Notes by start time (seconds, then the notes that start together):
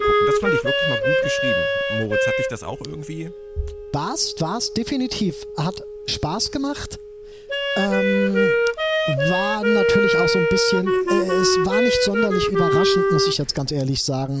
0.00 G#4
0.42 A#4
0.64 C#5
1.02 C5
1.23 C#5
2.10 C5
2.51 G#4
7.49 C#5
7.90 B4
8.33 A#4
8.76 D#5
9.17 C#5
9.62 A#4
10.83 F#4
11.04 F4
11.26 F#4
11.69 B4
12.13 A#4
12.29 G#4
12.52 G4